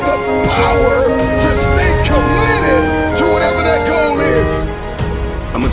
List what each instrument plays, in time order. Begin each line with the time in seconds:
0.00 tuba C#4, trombone F4, horn G#4, trumpet F5
0.26 tuba C4, trombone D#4
0.52 tuba A#3, trombone C#4, horn A#4
1.03 tuba C4, trombone D#4, trumpet D#5
1.28 horn G#4
1.54 tuba C#4, trombone C#4, trumpet F5
1.79 trombone D#4, trumpet A#5
2.06 tuba D4, trombone F4, horn A#4, trumpet G#5
2.59 tuba D#4, trumpet G5
2.86 trombone D#4
3.10 tuba G#3, horn C5, trumpet F5
3.37 trombone D4
3.51 trombone C4
3.61 tuba A#3, trombone D4, horn A#4
4.14 tuba D#3, trombone G4, trumpet D#5